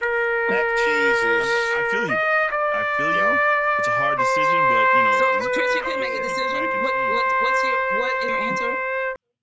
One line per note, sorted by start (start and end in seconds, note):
0.01 2.08 A#4
2.08 2.50 D#5
2.51 4.17 D5
4.18 5.39 C5
5.39 5.81 B4
5.83 9.16 C5